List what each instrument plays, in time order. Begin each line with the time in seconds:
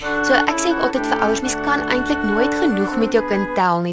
0.00 bassoon D3, clarinet D4, oboe F#4, flute A4
0.46 bassoon C#3, oboe E4, clarinet E4
0.69 oboe F#4
0.93 bassoon A2, clarinet D4, oboe G4
1.16 clarinet C#4
1.39 bassoon D2, clarinet D4, oboe F#4
2.34 bassoon D3
2.69 bassoon D4
2.90 bassoon C4
3.14 bassoon B3, oboe G#4, flute B4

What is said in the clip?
So ek sê ook altyd vir ouers, mens kan eintlik nooit genoeg met jou kind tel nie.